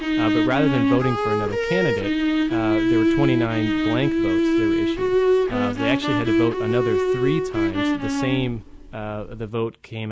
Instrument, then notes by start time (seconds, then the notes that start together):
viola
0.00 D#4
0.49 C#4
1.00 G#4
1.52 A#4
2.01 D#4
2.49 E4
3.49 D#4
4.00 E4
4.97 F#4
5.50 B3
5.75 C#4
6.01 D4
6.25 E4
6.52 F#4
7.54 E4
7.74 D4
7.98 C#4